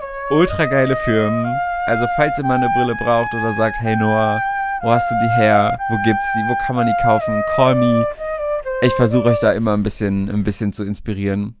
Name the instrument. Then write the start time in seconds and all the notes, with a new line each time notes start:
flute
0.00 C#5
0.47 D#5
1.44 F5
2.42 G5
2.86 G#5
3.84 G5
4.80 F5
5.78 G5
6.74 F5
7.19 D#5
7.65 D5
8.17 D#5
8.38 D5
8.64 C5
9.10 D5